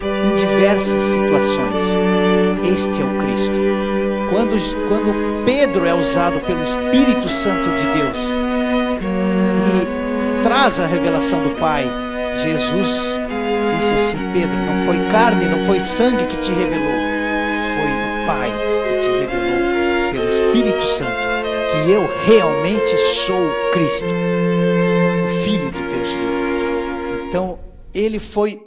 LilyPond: <<
  \new Staff \with { instrumentName = "violin" } { \time 4/4 \tempo 4 = 70 d''4 b'4 d''4 b'4~ | b'2~ b'8 cis''4 dis''8~ | dis''8 e''4 dis''4 cis''4.~ | cis''4. dis''2 f''8~ |
f''8 fis''2. gis''8~ | gis''4. dis''4 f''4 dis''8~ | dis''8 f''8 dis''8 cis''4 c''8 cis''4 | c''2 ais'2 | }
  \new Staff \with { instrumentName = "violin" } { \time 4/4 b'4 g'4 a'4 g'4~ | g'4. gis'4 fis'4.~ | fis'1~ | fis'2.~ fis'8 gis'8~ |
gis'8 ais'2 b'4.~ | b'8 c''2~ c''8 ais'8 a'8 | ais'8 c''4. ais'8 a'8 ais'4 | a'2 f'2 | }
  \new Staff \with { instrumentName = "viola" } { \time 4/4 g'4 d'2.~ | d'4 dis'4. cis'4 b8~ | b8 cis'4 b4 ais4 b8~ | b8 cis'4 b2~ b8~ |
b8 cis'2 dis'4.~ | dis'4. gis'8 fis'8 f'4 fis'8~ | fis'8 f'2.~ f'8~ | f'2 cis'2 | }
  \new Staff \with { instrumentName = "cello" } { \time 4/4 g2 fis4 g4~ | g4. gis4 ais4 b8~ | b8 ais4 b4 fis4 gis8~ | gis8 ais4 b2 gis8~ |
gis8 fis2 b8 ais8 gis8~ | gis2~ gis8 cis'4 c'8 | ais8 a4 ais2~ ais8 | f2 ais2 | }
>>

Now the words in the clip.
em diversas situações. Este é o Cristo. Quando, quando Pedro é usado pelo Espírito Santo de Deus e traz a revelação do Pai. Jesus disse assim: Pedro, não foi carne, não foi sangue que te revelou, foi o Pai que te revelou pelo Espírito Santo que eu realmente sou Cristo, o Filho do Deus vivo. Então, ele foi